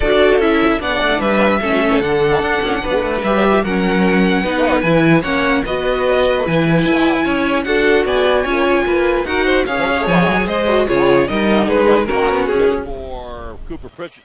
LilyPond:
<<
  \new Staff \with { instrumentName = "violin" } { \time 4/4 \tempo 4 = 149 d''4 e''4 fis''4 e''4~ | e''4 fis''2. | e''4 fis''2. | gis''4 fis''4 dis''2 |
gis''2. fis''4 | gis''2. fis''4 | f''4 gis''4 dis''4 cis''4 | dis''4 b'4 ais'4 gis'4 | }
  \new Staff \with { instrumentName = "violin" } { \time 4/4 a'2 d''4 b'4 | a'2. b'4~ | b'4 ais'2 b'4~ | b'4 cis''4 b'2~ |
b'2 cis''4 a'4 | d''4 cis''4 b'4 ais'8 c''8 | cis''2 c''4 gis'4 | ais'4 gis'4 fis'2 | }
  \new Staff \with { instrumentName = "viola" } { \time 4/4 fis'4 e'4 d'2 | cis'4 d'2. | g'4 cis'2 dis'4 | e'4 cis'4 fis'2 |
e'2. fis'4~ | fis'4 f'2 fis'4 | gis'2~ gis'8 fis'8 f'4 | dis'2 cis'2 | }
  \new Staff \with { instrumentName = "cello" } { \time 4/4 d'4 cis'4 b8 a8 g4 | a4 d4 d'8 cis'8 b8 a8 | g4 fis2 b4 | e4 ais4 b2 |
e4 e'4 cis'4 d'4 | b4 cis'4 ais4 dis'4 | cis'4 f8 fis8 gis4 cis4 | g4 gis4 ais8 b8 cis'4 | }
>>